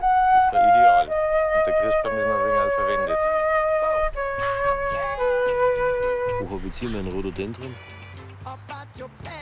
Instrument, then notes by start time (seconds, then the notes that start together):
flute
0.00 F#5
0.52 F5
1.07 D#5
2.04 C#5
3.07 D#5
4.15 C#5
5.17 B4